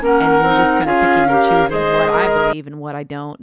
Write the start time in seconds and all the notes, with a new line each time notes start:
0.00 A#3 C#4 A#4 F#5
0.42 C4 D#4
0.84 C#4 F4 G#4 F5
1.28 G4 A#4
1.69 G#3 G#4 C5 D#5
2.11 A#4